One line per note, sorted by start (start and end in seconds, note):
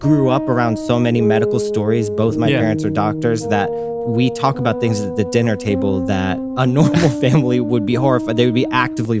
0.02 1.12 D#4
1.12 2.25 G#3
2.27 3.40 D#3
3.40 4.53 A#3
4.53 5.67 B3
5.67 6.76 C4
6.76 7.89 D4
7.92 9.05 D#4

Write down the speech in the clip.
grew up around so many medical stories. Both my Yeah. parents are doctors that we talk about things at the dinner table that a normal family would be horrified. They would be actively